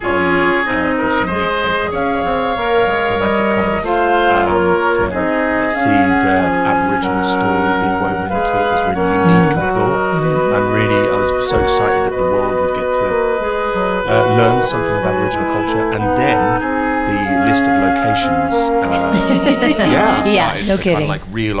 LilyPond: <<
  \new Staff \with { instrumentName = "flute" } { \time 4/4 \tempo 4 = 94 cis''4 dis''2 f''4~ | f''4 dis''4 f''4 cis''4 | dis''4 f''8 fis''8 gis''4 fis''4~ | fis''4 f''4 fis''4. dis''8~ |
dis''2 fis''4 dis''4~ | dis''2 fis''4 gis''4~ | gis''4 fis''4 gis''4 f''4~ | f''2 dis''2 | }
  \new Staff \with { instrumentName = "oboe" } { \time 4/4 gis'4. ais'8 c''4 cis''4~ | cis''2 c''4 ais'4 | gis'2. ais'4~ | ais'4 b'4 cis''4 b'16 ais'8. |
b'2 cis''4 b'4~ | b'1~ | b'4. a'8 gis'2~ | gis'4 ais'2 gis'4 | }
  \new Staff \with { instrumentName = "clarinet" } { \time 4/4 f'4 dis'4 gis'2 | ais'2 f'2 | dis'4 cis'2.~ | cis'4 gis'4 cis'4 fis'4~ |
fis'1~ | fis'4 gis'4 fis'4 gis'8 fis'8 | e'4 dis'2 cis'4~ | cis'2. c'4 | }
  \new Staff \with { instrumentName = "bassoon" } { \time 4/4 cis'4 c'4 gis4 cis'8 c'8 | ais8 gis8 g4 a4 ais4 | c'4 cis'4 f4 fis4~ | fis4 gis4 ais4 fis4 |
b2 ais4 b4~ | b8 ais8 gis8 fis8 e8 dis8 e8 fis8 | gis8 a8 b4 c'4 cis'4~ | cis'8 c'8 ais8 gis8 fis4 gis4 | }
>>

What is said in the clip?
on uh, this unique take on a on a uh, romantic comedy. Um, to see the Aboriginal story being woven into it was really unique, mm. I thought. Mm-hmm. And really, I was so excited that the world would get to uh, learn something of Aboriginal culture. And then the list of locations uh, yeah. yeah, no to kidding. kind of like reel